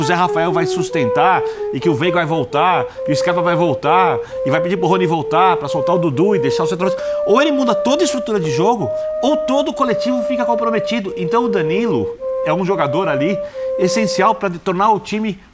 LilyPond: \new Staff \with { instrumentName = "horn" } { \time 4/4 \tempo 4 = 133 a'8 gis'8 fis'4 b'4 a'8 gis'8 | a'8 c''8 b'8 a'8 b'8 c''4.~ | c''8 ais'4 c''4 ais'4 a'8~ | a'8 c''4 ais'4. c''8 d''8~ |
d''2~ d''8 ais'4 dis''8~ | dis''4. d''2~ d''8~ | d''8 ais'2~ ais'8 c''4 | d''2 c''2 | }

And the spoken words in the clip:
o Zé Rafael vai sustentar e que o Veiga vai voltar, e o Scarpa vai voltar, e vai pedir pro Rony voltar para soltar o Dudu e deixar o centroavante. Ou ele muda toda a estrutura de jogo, ou todo o coletivo fica comprometido. Então o Danilo é um jogador ali essencial para tornar o time